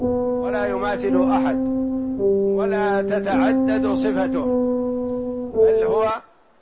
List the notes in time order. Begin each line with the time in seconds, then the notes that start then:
0.00 B3
1.08 C4
2.18 G3
3.31 C4
4.41 B3
5.53 A3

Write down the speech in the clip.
ولا يماثله أحد ولا تتعدد صفته بل هو